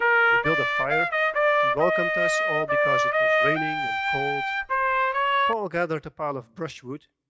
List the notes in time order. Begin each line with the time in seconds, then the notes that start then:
0.00 A#4
0.43 D5
0.89 F5
1.11 D#5
1.34 D5
1.79 D#5
2.68 D5
3.12 D#5
3.55 G5
4.69 C5
5.13 C#5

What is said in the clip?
They built a fire and welcomed us all because it was raining and cold. Paul gathered a pile of brushwood,